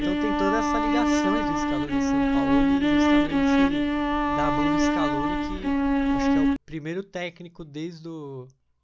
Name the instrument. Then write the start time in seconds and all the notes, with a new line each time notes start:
viola
0.00 D4
1.89 C#4
2.80 D4
3.31 C#4
3.71 D4
5.63 C#4